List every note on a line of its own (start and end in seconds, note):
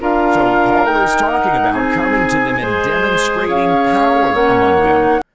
0.00 0.86 D4
0.00 0.87 F4
0.00 1.72 A#4
0.00 0.85 F5
0.85 1.73 D#4
0.85 2.60 D#4
0.85 1.29 G5
1.30 1.72 F#5
1.72 2.60 C4
1.72 2.59 G#4
1.72 3.46 G#5
2.60 3.48 G#3
2.60 4.32 G#4
2.60 3.47 C5
3.47 4.33 C#4
3.47 5.21 C#5
3.47 4.35 F5
4.32 5.20 A#3
4.32 4.76 C#4
4.32 5.22 F#5
4.77 5.20 D#4